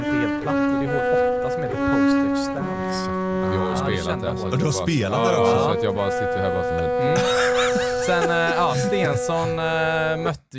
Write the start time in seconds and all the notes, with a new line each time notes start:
0.00 D4
0.44 C#4
0.85 B3
1.72 C#4
2.58 F#3
5.14 A#3
5.97 B3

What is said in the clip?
inte är helt platt och det är hål 8 som heter postage stand. Exakt va. Jag har ju det spelat kände där. så att Du har jag bara- spelat där också? Ja, så att jag bara sitter här bara som en... Mm. Sen, eh, ja, Stensson eh, mötte